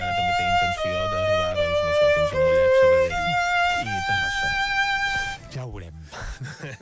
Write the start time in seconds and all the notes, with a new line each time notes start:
0.00 F5
0.77 D#5
1.55 D5
2.33 C5
3.09 F5
3.85 G5